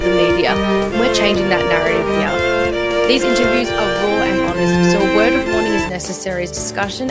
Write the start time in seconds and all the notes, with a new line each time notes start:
0.00 A#3 F4 A#4 D5
0.44 G3 G4 D#5
0.89 A3 F4 C5 F5
1.13 D#5
1.35 A#3 A#4 D5
1.81 A3 G4
2.05 G3 D#5
2.26 A3 F4 C5 F5
2.71 A#3 A#4 D5
3.18 A3 C5 F5
3.63 A#3 D5 G5
4.08 C4 E4 C5
4.52 F3 F4 A5
4.98 C4 E4 G5
5.44 F4 A5
5.66 E4